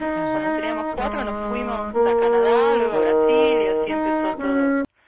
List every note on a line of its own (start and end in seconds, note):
0.00 0.97 D#4
0.98 1.93 G#3
1.93 2.90 A#3
2.91 3.88 D#3
3.88 4.36 D#4
4.38 4.85 C#4